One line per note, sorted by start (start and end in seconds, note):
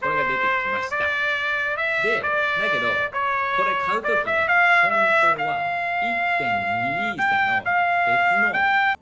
0.01 0.90 C5
0.90 1.77 D5
1.77 2.21 E5
2.22 3.11 D5
3.13 4.02 C#5
4.03 4.25 D5
4.26 4.48 E5
4.48 4.90 F5
4.90 5.35 E5
5.38 7.17 F5
7.17 7.62 G5
7.64 8.53 F5
8.53 8.95 G5